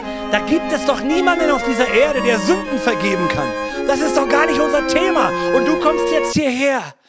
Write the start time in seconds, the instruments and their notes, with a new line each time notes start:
0.00 bassoon G#3, viola C4, flute G#4, violin D#5
1.06 viola C#4, bassoon C#4, violin F5
1.31 bassoon C4, viola F4
1.59 bassoon A#3, viola A#4, flute C#5
1.86 bassoon G#3
2.12 bassoon G3, viola D#4, violin A#5
2.64 bassoon G#3, flute C5, violin G#5
3.70 bassoon C#4, viola F4, flute G#4
3.99 bassoon C4
4.24 bassoon A#3, flute C#5, violin G5
4.75 bassoon C4, viola E4, flute C5
5.03 violin G#5
5.27 bassoon F3, viola F4
5.79 bassoon A#3, flute A#4, violin C#5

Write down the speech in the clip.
Da gibt es doch niemanden auf dieser Erde, der Sünden vergeben kann. Das ist doch gar nicht unser Thema. Und du kommst jetzt hierher.